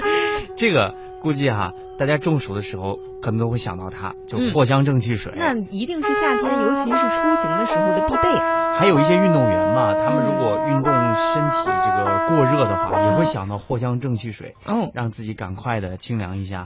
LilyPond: \new Staff \with { instrumentName = "trombone" } { \time 4/4 \tempo 4 = 144 gis'4 fis'2.~ | fis'1~ | fis'1~ | fis'2~ fis'8 gis'4 cis'8~ |
cis'8 e'2 dis'4 e'8~ | e'4. dis'2~ dis'8~ | dis'2 e'2 | fis'4 e'2 dis'4 | }